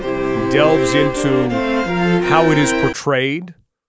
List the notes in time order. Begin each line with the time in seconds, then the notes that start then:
0.00 C3 E4 G4 C5
0.75 C4
1.14 A#3 D4
1.49 A3 C4 C5 F5
1.85 F3 F4 A#4
2.05 A4
2.20 C4 A#4 G5
2.60 E4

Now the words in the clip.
who delves into how it is portrayed,